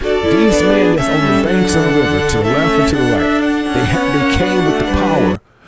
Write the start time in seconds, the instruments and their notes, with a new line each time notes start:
0.00 cello D4, viola F#4, violin A4 D5
0.23 cello C#4, viola E4
0.49 cello B3, viola D4
0.71 violin G#4
0.96 cello A3, viola C#4, violin A4 E5
1.21 cello G3
1.44 cello F#3, viola D4, violin F#5
1.71 cello E3
1.95 cello D3
2.43 cello A3, viola C#4, violin E5
2.93 cello D4, viola D4, violin F#5
3.18 violin E5
3.41 violin F#5
3.67 cello C#4
3.89 cello B3, viola C#4, violin C#5
4.16 cello A#3
4.39 cello B3, viola D4, violin F#4
4.64 cello A3
4.86 cello G3, violin B4
5.12 cello F#3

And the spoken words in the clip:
These men that's on the banks of the river, to the left and to the right, they ha- they came with the power